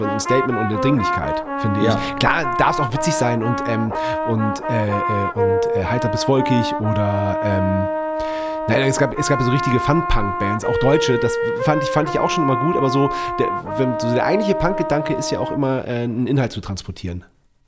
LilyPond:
\new Staff \with { instrumentName = "trombone" } { \time 4/4 \tempo 4 = 123 cis'8 f'8 fis'8 c'8 f'8 dis'8 cis'4~ | cis'4 f'4 dis'4 cis'4 | dis'4 cis'8 dis'8 f'4 ais4 | dis'4 d'4 dis'2~ |
dis'2~ dis'8. f'4~ f'16~ | f'4.~ f'16 ais'2 c''16~ | c''8. f'2.~ f'16 | dis'1 | }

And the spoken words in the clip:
ein Statement und eine Dringlichkeit, finde Ja. ich. Klar, darf es auch witzig sein und ähm, und äh, äh, und äh, heiter bis wolkig oder ähm, Nein, es gab, es gab so richtige Fun-Punk-Bands, auch deutsche, das fand ich, fand ich auch schon immer gut, aber so der, wenn, so der eigentliche Punk-Gedanke ist ja auch immer, äh, einen Inhalt zu transportieren.